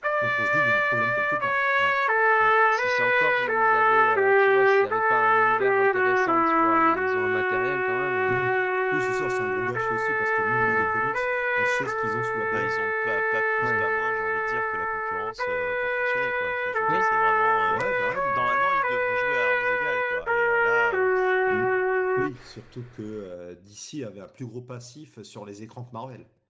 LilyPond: \new Staff \with { instrumentName = "trumpet" } { \time 4/4 \tempo 4 = 86 d''2 cis''4 a'4 | b'4 a'4 g'4 a'4 | g'8 fis'8 e'4 fis'2~ | fis'2 a'2 |
b'4 a'2.~ | a'2 b'2 | a'4. b'8 cis''4 b'4~ | b'4 ais'4 fis'2 | }